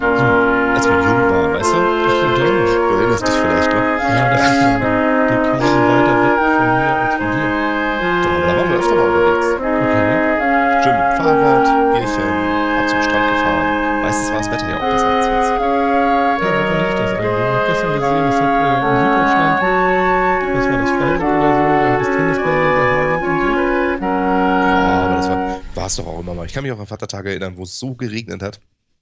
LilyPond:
<<
  \new Staff \with { instrumentName = "flute" } { \time 4/4 \tempo 4 = 75 ais'2 c''4 cis''4 | dis''4 f''4 dis''4 gis''4 | g''4 gis''2 cis''4 | dis''4 f''4 g''4 gis''4~ |
gis''2~ gis''8 fis''4 f''8~ | f''8 dis''2 f''4 fis''8~ | fis''8 a''4 gis''4 fis''4 gis''8~ | gis''2 fis''2 | }
  \new Staff \with { instrumentName = "oboe" } { \time 4/4 f'2 c''4. ais'8 | gis'2. ais'4~ | ais'4 c''2 ais'4 | gis'2 ais'4 c''4~ |
c''2 dis''4. cis''8~ | cis''4. c''4 cis''4.~ | cis''2~ cis''16 b'16 a'4. | d''4 cis''8 b'8 ais'2 | }
  \new Staff \with { instrumentName = "clarinet" } { \time 4/4 cis'2 f'2 | dis'4 cis'4 dis'4 f'4 | dis'2 f'2 | dis'4 cis'2 dis'4~ |
dis'2~ dis'8 gis'4.~ | gis'8 ais'4 gis'2 cis'8~ | cis'8 fis'4. f'8 fis'4.~ | fis'4 f'4 cis'2 | }
  \new Staff \with { instrumentName = "bassoon" } { \time 4/4 ais,4 ais4 a4 ais4 | c'4 cis'4 c'4 d'4 | dis'4 gis4 f4 ais4 | c'4 cis'4 ais4 gis4~ |
gis2~ gis8 c'4 cis'8~ | cis'8 fis4 gis4 cis'4 a8 | gis8 fis4 cis'4 d'4 cis'8 | b4 cis'4 fis2 | }
>>